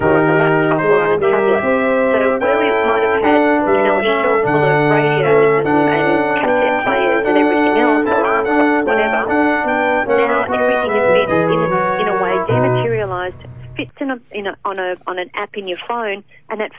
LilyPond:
<<
  \new Staff \with { instrumentName = "trumpet" } { \time 4/4 \tempo 4 = 149 ais'2 c''4 e''4~ | e''2 g''2 | fis''4 e''2 fis''4~ | fis''4 e''4 fis''2 |
g''2 fis''2 | a''8 g''8 fis''4 g''4 fis''4 | g''4 fis''8 e''8 dis''4 e''4 | dis''8 cis''2~ cis''8 b'4 | }
  \new Staff \with { instrumentName = "horn" } { \time 4/4 g'2 gis'4 ais'4 | c''2 a'2~ | a'4 b'4 a'2~ | a'1 |
b'4 a'2.~ | a'1 | b'4 cis''4 b'2~ | b'2 ais'4 fis'4 | }
  \new Staff \with { instrumentName = "trombone" } { \time 4/4 dis'2. g'4~ | g'2 e'2 | d'2 cis'4 d'4~ | d'4 cis'4 d'2~ |
d'4 e'4 d'2 | e'4 d'4 a4 d'4~ | d'4 cis'4 fis'4 b4 | gis'4 fis'4. e'8 dis'4 | }
  \new Staff \with { instrumentName = "tuba" } { \time 4/4 dis2 gis4 g4 | c'2 cis'2 | d'4 g4 a4 d4~ | d4 a4 d'4 cis'4 |
b4 cis'4 d'2 | cis'4 d'4 cis'4 d'4 | b4 ais4 b4 gis8 fis8 | e4 fis2 b,4 | }
>>